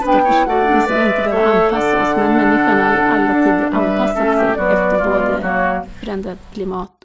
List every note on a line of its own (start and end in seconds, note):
0.00 0.46 B3
0.00 0.23 D4
0.00 0.21 B4
0.06 0.44 G5
0.24 0.47 E4
0.24 0.45 C#5
0.44 0.87 A3
0.44 0.64 F#4
0.44 1.30 D5
0.44 0.87 F#5
0.64 0.85 D4
0.86 1.29 G#3
0.86 1.28 B4
0.86 1.70 E5
1.30 1.71 A3
1.30 2.15 A4
1.30 1.72 C#5
1.70 3.29 D3
1.70 2.15 D5
1.70 3.70 F#5
2.15 4.13 D4
2.15 3.71 A4
3.32 3.72 D4
3.71 4.14 G3
3.71 4.14 B4
3.71 4.54 E5
4.13 4.57 A3
4.13 4.55 C#4
4.13 4.36 A4
4.37 4.57 G4
4.54 4.97 F#3
4.54 4.99 B3
4.54 4.98 F#4
4.54 5.39 D5
4.98 5.42 B2
4.98 5.42 G#3
4.98 5.40 F4
5.41 5.84 F#3
5.41 5.85 A#3
5.41 5.84 F#4
5.41 5.84 C#5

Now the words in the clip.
ska för, liksom inte behöva anpassa oss. Men människan har i alla tider anpassat sig efter både förändrat klimat